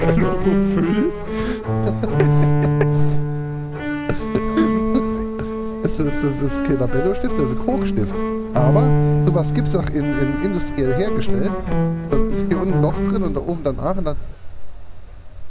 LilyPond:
\new Staff \with { instrumentName = "double bass" } { \time 4/4 \tempo 4 = 144 e8 fis8 g4 gis4 a4 | a,4 d2.~ | d4 d'4 a2~ | a2~ a8 d'4 cis'8~ |
cis'8 b4 a4 g4 a8~ | a8 d2.~ d8 | d'2 b8 a8 g8 fis8 | e4 a8 g8 fis8 d8 g4 | }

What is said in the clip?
Chlorophyll? Das, das, das ist kein Labello-Stift, das ist ein Kokstift. Aber sowas gibt es auch in, in industriell hergestellt. Das ist hier unten ein Loch drin und da oben dann auch und dann.